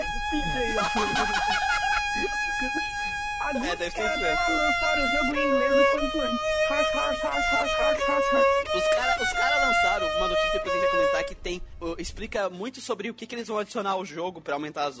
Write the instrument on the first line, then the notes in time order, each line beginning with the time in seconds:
violin
0.00 G#5
3.99 F5
5.34 C#5
5.97 D#5
7.32 F5
7.64 D#5
7.98 C#5
8.65 D#5
9.01 F5
9.17 F#5
9.33 F5
9.98 D#5
10.65 C#5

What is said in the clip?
o Pidgey, É, deve ser quer isso mesmo. até lançar o jogo em inglês o quanto antes. Harsh, harsh, harsh, harsh, harsh, harsh, harsh. Os caras os cara lançaram uma notícia, depois a gente vai comentar, que tem. uh, explica muito sobre o que, que eles vão adicionar ao jogo pra aumentar as